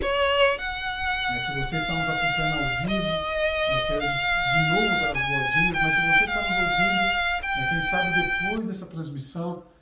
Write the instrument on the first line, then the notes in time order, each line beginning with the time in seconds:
violin
0.02 C#5
0.58 F#5
1.72 F5
2.88 D#5
3.99 F5
5.14 G#5
5.73 G5
6.27 F5
7.42 G5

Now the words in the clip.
Né? Se você está nos acompanhando ao vivo, né, quero de, de novo dar as boas-vindas, mas se você está nos ouvindo, né, quem sabe depois dessa transmissão,